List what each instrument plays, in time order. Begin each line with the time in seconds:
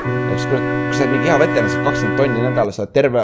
0.00 tuba B2, cello D4, trumpet F#4 B4